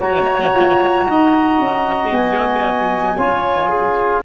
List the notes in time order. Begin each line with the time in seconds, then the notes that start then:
0.00 F#4 C#5 A#5
0.54 F4
1.07 D#4 D#5
1.58 C#4
2.11 B3 G#5
3.17 C#4 F4 C#5
3.68 G#4